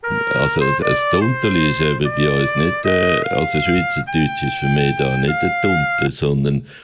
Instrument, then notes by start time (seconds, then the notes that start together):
trumpet
0.02 A#4
0.60 C5
0.81 D5
1.21 C5
2.03 D5
2.84 D#5
3.23 F5
4.06 G5
5.27 F5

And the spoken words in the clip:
Also das Tunteli ist eben bei uns nicht, äh, also Schweizerdeutsch ist für mich da nicht ein Tunte, sondern